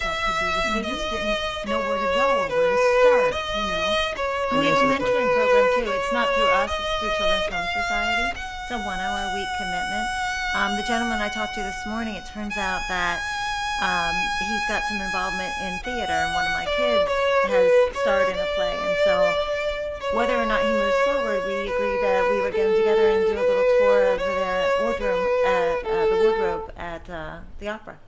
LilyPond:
\new Staff \with { instrumentName = "violin" } { \time 4/4 \tempo 4 = 72 e''4 dis''4 cis''4 b'4 | dis''4 cis''4 b'4 cis''4 | dis''4 f''4 fis''2~ | fis''2. gis''4~ |
gis''2. fis''4 | d''8 cis''8 b'8 cis''8 d''2 | cis''2 b'4 a'4 | b'4 cis''4 b'4 a'4 | }